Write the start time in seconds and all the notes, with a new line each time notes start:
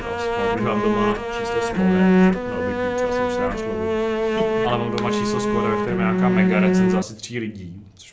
0.00 A#3
0.58 G#3
1.16 A#3
1.76 F#3
2.33 B3
3.52 A3
4.70 G#3
5.88 F#3